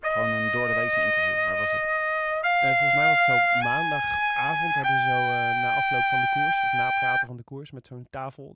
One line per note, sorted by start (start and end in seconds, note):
0.03 2.43 D#5
2.43 3.61 F5
3.61 4.82 G#5
4.83 7.26 G5